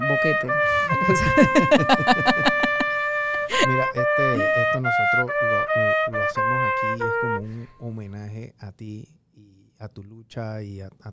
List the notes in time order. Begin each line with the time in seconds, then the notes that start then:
0.00 D#5
0.47 D5
0.88 C5
1.77 D5
3.51 C5
3.96 D5
4.36 D#5
4.83 F5
5.27 D5
5.67 D#5
6.13 D5
6.35 C5
6.99 A#4